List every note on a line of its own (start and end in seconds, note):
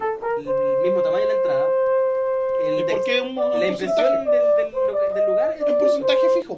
0.00 0.20 A4
0.22 0.44 A#4
0.46 3.36 C5
3.36 3.80 D5
3.85 4.25 E5
4.25 4.69 D5
4.73 4.92 C5
4.92 5.11 D5
5.11 5.55 D#5
5.59 6.01 D5
6.01 6.42 C5